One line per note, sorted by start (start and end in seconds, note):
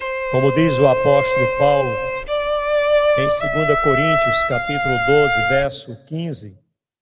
0.00 2.24 C5
2.27 3.40 D5
3.40 4.51 E5
4.51 5.64 F5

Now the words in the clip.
como diz o apóstolo Paulo, em 2 Coríntios, capítulo 12, verso 15,